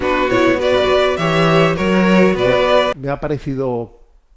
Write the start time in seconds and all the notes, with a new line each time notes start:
0.00 B3 D4 F#4 B4
0.30 E4 C#5
0.57 F#4 B4 D5
1.17 E3 G4 C#5 E5
1.75 F#3 F#4 A#4 C#5
2.33 B3 B4 D5